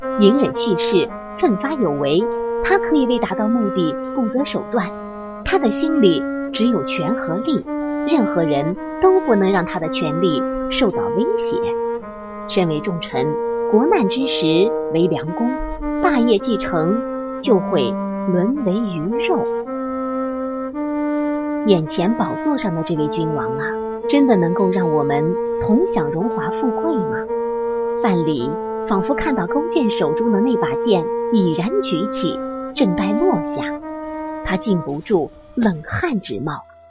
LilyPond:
\new Staff \with { instrumentName = "bassoon" } { \time 4/4 \tempo 4 = 55 c'8 ais8 gis4 ais4 c'4 | gis4 cis'4 c'4 d'4 | dis'4 c'4 ais4 gis4 | ais4 dis4 dis'8 d'8 c'4 |
g4 gis8 ais8 c'4 d'4 | dis'4 a4 ais2 | a4 ais4 a4 ais4~ | ais4 c'4 d'4 dis'4 | }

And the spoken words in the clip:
隐忍蓄势、奋发有为；他可以为达到目的不择手段。他的心里只有权和利，任何人都不能让他的权利受到威胁。身为重臣，国难之时为良公，霸业继承就会沦为鱼肉。眼前宝座上的这位君王啊！真的能够让我们同享荣华富贵吗？范蠡仿佛看到勾践手中的那把剑已然举起，正待落下，他禁不住冷汗直冒。